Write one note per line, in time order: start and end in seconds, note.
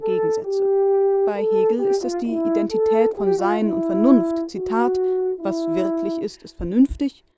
0.00 0.43 A4
0.43 1.33 G4
1.35 1.78 A4
1.78 2.01 G4
2.01 2.24 F4
2.27 2.69 E4
2.69 3.15 A4
3.17 3.38 G4
3.38 3.59 F4
3.59 4.49 E4
4.54 5.38 F#4
5.38 6.28 E4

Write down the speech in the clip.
Gegensätze. Bei Hegel ist es die Identität von Sein und Vernunft. Zitat: Was wirklich ist, ist vernünftig,